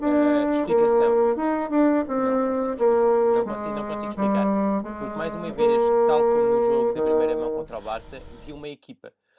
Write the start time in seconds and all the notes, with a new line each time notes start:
0.00 D4
0.68 A#3
1.35 D#4
1.70 D4
2.07 C4
2.78 A#3
3.44 G#3
4.16 G3
4.82 G#3
5.57 A#3
6.94 D#3